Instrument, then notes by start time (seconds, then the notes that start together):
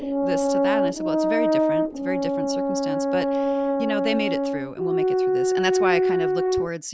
horn
0.00 C#4
0.94 D#4
1.93 C#4
4.77 F#4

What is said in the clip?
this to that. And I said, well, it's very different. It's a very different circumstance, but you know, they made it through, and we'll make it through this. And that's why I kind of look towards